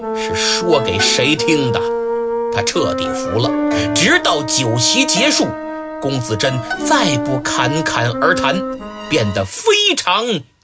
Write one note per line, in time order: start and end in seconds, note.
0.00 1.35 A3
1.36 2.71 A#3
2.73 3.40 C4
3.40 4.07 D4
4.07 6.76 D#4
6.78 7.42 D4
7.42 8.09 D#4
8.10 8.77 C4
8.79 9.44 G#3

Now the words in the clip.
是说给谁听的，他彻底服了。直到酒席结束，龚自珍再不侃侃而谈，变得非常